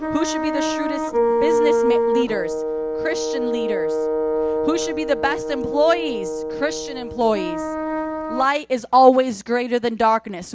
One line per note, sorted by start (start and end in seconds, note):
0.00 1.12 D#4
1.12 2.25 A#3
2.26 7.33 D#3
7.33 8.45 D#4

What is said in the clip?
Who should be the shrewdest business leaders? Christian leaders. Who should be the best employees? Christian employees. Light is always greater than darkness.